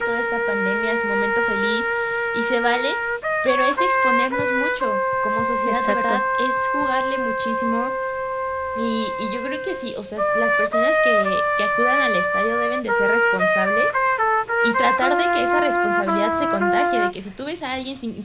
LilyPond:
\new Staff \with { instrumentName = "trumpet" } { \time 4/4 \tempo 4 = 112 ais'1~ | ais'2 dis''8 cis''8 c''4 | b'4 c''2.~ | c''1~ |
c''2. d''4 | dis''4 d''2. | ais'4 dis''8 d''8 c''8 a'8 ais'8 c''8 | f'2 e'4 f'4 | }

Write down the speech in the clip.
toda esta pandemia, su momento feliz y se vale, pero es exponernos mucho como sociedad, de verdad, es jugarle muchísimo y, y yo creo que sí, o sea, las personas que, que acudan al estadio deben de ser responsables y tratar de que esa responsabilidad se contagie, de que si tú ves a alguien sin,